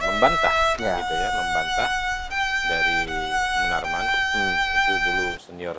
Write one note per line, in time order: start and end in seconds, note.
0.00 0.77 E5
0.78 2.30 F#5
2.30 3.07 G5
3.07 3.83 F#5
3.83 5.37 G5